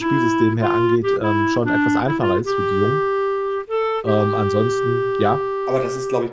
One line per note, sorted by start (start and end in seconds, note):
0.00 0.57 E4
0.59 0.99 F4
1.01 1.20 G4
1.20 1.60 E4
1.63 2.03 D4
2.04 2.20 E4
2.20 2.40 F4
2.43 3.65 G4
3.67 4.04 A4
4.04 6.27 G4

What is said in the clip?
Spielsystem her angeht, ähm, schon etwas einfacher ist für die Jungen. Ähm, ansonsten, ja. Aber das ist, glaube ich,